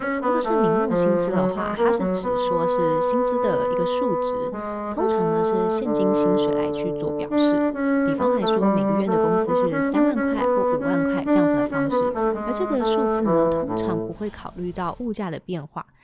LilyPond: \new Staff \with { instrumentName = "bassoon" } { \time 4/4 \tempo 4 = 136 cis'8 b8 a4 f4 fis8 gis8 | ais8 fis8 b2.~ | b2~ b16 gis4 a8.~ | a4~ a16 d2~ d8.~ |
d8 d'4 cis'4 b8 a8 g8~ | g8 a4 b8 cis'8 d'8 cis'8 b8~ | b8 cis'4 d'4 cis'8 b8 a8 | gis4 a4 e4 a,4 | }